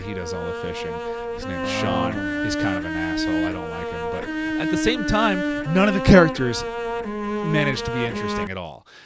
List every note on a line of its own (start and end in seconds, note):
0.00 1.41 A#3
1.41 2.11 C4
2.13 2.81 D4
2.81 3.51 D#4
3.51 4.22 A#3
4.24 4.94 D#4
4.94 5.64 D4
5.64 6.35 C4
6.37 7.04 A#3
7.04 7.74 G#3
7.74 8.09 A#3
8.12 8.47 G#3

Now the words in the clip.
He does all the fishing. His name's Sean. Ah. He's kind of an asshole. I don't like him, but at the same time, none of the characters managed to be interesting at all.